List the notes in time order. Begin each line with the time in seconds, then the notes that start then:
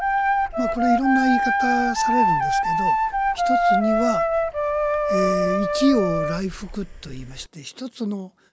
0.00 G5
0.52 E5
0.76 F5
1.02 G5
1.94 A5
2.40 G5
2.63 A5
3.12 G5
3.37 F5
3.80 E5
4.53 D5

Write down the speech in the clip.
まあこれいろんな言い方されるんですけど一つには、えー、一陽来復と言いまして一つの